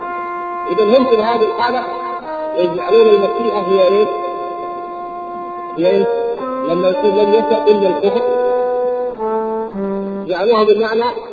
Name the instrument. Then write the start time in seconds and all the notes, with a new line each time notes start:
trombone
0.00 F4
2.23 D#4
2.77 F4
5.81 A#3
6.38 C4
6.92 D4
8.03 B3
9.15 A3
9.73 G3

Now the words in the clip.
اذا هم في هذه الحالة يجعلون المشيئه هي إيش؟ هي إيش؟ لما يقول لم يشأ إلا الكفر. جعلوها بمعنى